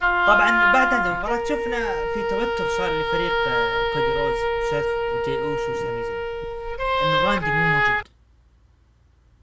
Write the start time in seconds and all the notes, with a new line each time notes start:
0.00 F4
1.26 A#4
6.78 C5
7.41 G#4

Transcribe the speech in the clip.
طبعا بعد هذه المباراة شفنا في توتر صار لفريق آه كودي رودز وسيث وجي اوسو وسامي زين. إنه راندي مو موجود.